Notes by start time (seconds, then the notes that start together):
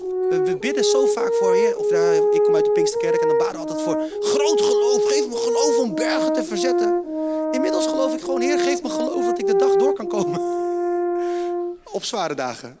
0.00 F#4
0.60 G#4
1.16 A#4
1.75 G#4
2.92 A#4
3.51 D#4
4.11 G#4
5.30 A#4
5.87 D#4
6.46 F4
7.03 D#4
8.22 F4
8.82 D#4
9.10 F4
9.38 G4
10.02 F4